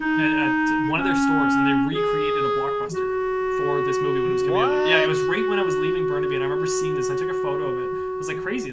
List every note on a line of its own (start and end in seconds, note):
0.00 0.95 D#4
0.96 1.91 C#4
1.91 2.88 G#4
2.91 8.70 F#4